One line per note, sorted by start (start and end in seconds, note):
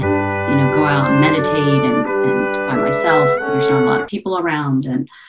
0.00 0.69 G2
0.00 3.06 D4
0.00 1.35 G4
0.00 1.02 B4
0.70 1.37 G3
1.02 1.36 C5
1.37 2.03 F#3
1.37 2.04 A4
1.37 2.05 D5
2.03 2.71 G3
2.03 2.71 G4
2.03 2.73 B4
2.71 3.40 G#3
2.71 3.38 B4
2.71 3.37 E5
3.06 3.40 B3
3.37 4.08 A3
3.37 4.08 C#4
3.37 4.07 A4
3.37 4.06 F#5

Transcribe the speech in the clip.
and you know go out and meditate and and by myself because there's not a lot of people around and